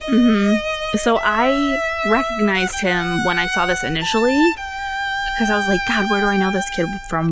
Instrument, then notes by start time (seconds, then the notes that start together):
violin
0.01 D#5
1.15 E5
2.54 F#5
2.72 G5
2.84 F#5
4.00 A5
4.57 G5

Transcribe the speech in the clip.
hmm So I recognized him when I saw this initially because I was like, God, where do I know this kid from?